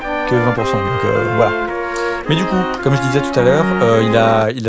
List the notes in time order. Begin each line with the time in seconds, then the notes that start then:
0.00 B3 D4 D5 G5
0.32 F5
0.56 C4 G4 C5 D#5
0.88 A#3
1.12 A3 F4 F5
1.67 A#3 A#4 C#5
2.23 C4 D#4 G#4 D#5
2.51 F#4
2.77 C#4 F4 F5
3.31 F#3 A#4 D#5
3.87 G#3 C4 G#4
4.15 F#4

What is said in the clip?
que 20%. Donc voilà. Mais du coup, comme je disais tout à l'heure, euh, il, a,